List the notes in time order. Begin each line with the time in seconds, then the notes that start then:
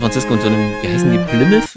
0.00 G#3 D#4 C5 G#5
0.81 F3 F4
1.06 D5
1.26 D#3 A#4 D#5 G5
1.48 A#4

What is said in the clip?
Francisco in so einem, wie heißen die, Plymouth